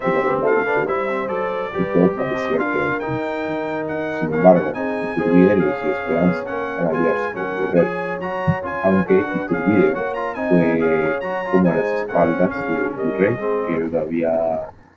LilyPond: <<
  \new Staff \with { instrumentName = "trumpet" } { \time 4/4 \tempo 4 = 139 e''4 f''4 e''4 d''4~ | d''4 dis''4 f''4 g''4~ | g''4 fis''4 f''8 fis''8 gis''4~ | gis''4 f''2 fis''4 |
gis''4 fis''4 gis''4 ais''4 | gis''4 fis''4 f''4 fis''8 ais''8 | gis''4 f''4 ais''4 gis''4 | fis''4 f''4 dis''2 | }
  \new Staff \with { instrumentName = "horn" } { \time 4/4 g'4 a'8 b'8 c''2 | b'4 c''4 ais'2~ | ais'2. gis'4 | c''4 cis''2. |
b'4 ais'4 cis''2~ | cis''8 b'8 a'8 b'8 cis''2 | dis''4 cis''2 c''4 | cis''4 gis'4 ais'4 gis'4 | }
  \new Staff \with { instrumentName = "trombone" } { \time 4/4 c'4. d'8 e'8 c'8 a'4 | g'2 f'4 dis'4~ | dis'2 cis'4 dis'4 | gis'2. cis'4 |
f'4 cis'4 gis'4 fis'4 | f'4 fis'4 gis'4 fis'8 f'8 | dis'4 gis'4 fis'8 f'8 dis'4 | cis'2. c'4 | }
  \new Staff \with { instrumentName = "tuba" } { \time 4/4 c'8 b8 a4 g4 fis4 | g4 c'4 d'4 dis'4 | dis4 dis'4 ais4 c'4 | gis4 cis'4 b4 ais4 |
gis4 fis4 f4 fis4 | cis'4 d'4 cis'8 c'8 ais4 | c'4 cis'4 fis4 gis4 | ais8 c'8 cis'4 g4 gis4 | }
>>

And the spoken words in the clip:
iba de mal en peor y todo parecía que el fin. Sin embargo, Iturbide les dio esperanza al aliarse con Guerrero, aunque Iturbide fue como a las espaldas del virrey que él había